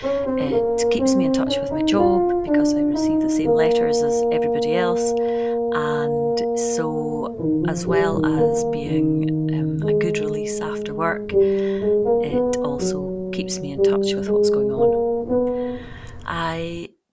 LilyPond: \new Staff \with { instrumentName = "tuba" } { \time 4/4 \tempo 4 = 122 cis'8 c'8 ais4 c'4 cis'8 dis'8 | f'4 d'4 dis'4 ais4~ | ais1~ | ais2. dis8 f8 |
g8 dis8 ais4 dis2 | gis2. g4 | gis8 ais8 b4 fis2 | g4 gis4 ais4 b4 | }